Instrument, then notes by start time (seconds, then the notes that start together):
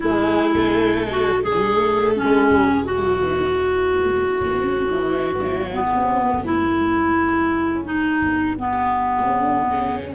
clarinet
0.00 E4
1.10 F#4
1.42 G#4
2.15 C#4
2.84 F#4
5.72 B3
6.44 E4
7.84 D#4
8.58 B3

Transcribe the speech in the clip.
땅에 부르고 부른 그리스도의 계절이 오게